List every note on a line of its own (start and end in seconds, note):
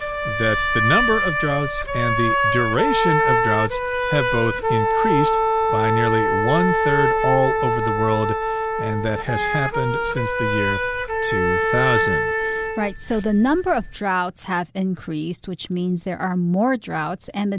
0.00 1.85 D5
1.86 2.77 C#5
2.77 3.69 A4
3.70 4.62 B4
4.62 9.23 A4
9.26 9.72 G#4
9.72 10.15 A#4
10.15 11.07 B4
11.08 12.92 A4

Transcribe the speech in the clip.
that the number of droughts and the duration of droughts have both increased by nearly one third all over the world, and that has happened since the year 2000. Right. So the number of droughts have increased, which means there are more droughts, and the